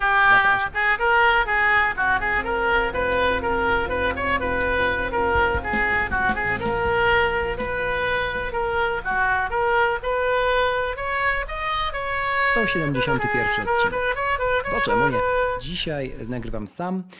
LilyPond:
\new Staff \with { instrumentName = "oboe" } { \time 4/4 \tempo 4 = 123 g'4. gis'8 ais'4 gis'4 | fis'8 gis'8 ais'4 b'4 ais'4 | b'8 cis''8 b'4. ais'4 gis'8~ | gis'8 fis'8 gis'8 ais'2 b'8~ |
b'4. ais'4 fis'4 ais'8~ | ais'8 b'2 cis''4 dis''8~ | dis''8 cis''2 b'16 ais'16 gis'4 | ais'8 b'8 cis''8 b'8 cis''8 ais'8 b'4 | }